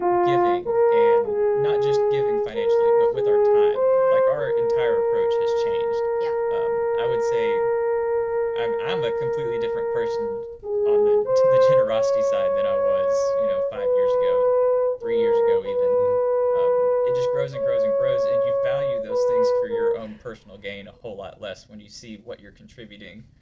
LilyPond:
\new Staff \with { instrumentName = "horn" } { \time 4/4 \tempo 4 = 96 f'4 ais'4 gis'2 | ais'4 gis'4 c''4 ais'4~ | ais'1~ | ais'1~ |
ais'4 gis'4 c''4 cis''4~ | cis''2 b'2 | ais'4 b'2. | cis''2~ cis''8 b'4 ais'8 | }